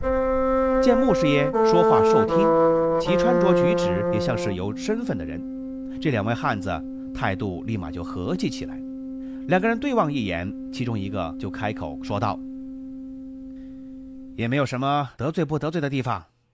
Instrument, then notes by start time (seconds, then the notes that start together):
bassoon
0.01 C4
1.53 A3
2.26 E3
3.04 F3
4.54 C4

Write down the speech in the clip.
见穆师爷说话受听，其穿着举止也像是有身份的人，这两位汉子态度立马就和气起来。两个人对望一眼，其中一个就开口说道：“也没有什么得罪不得罪的地方，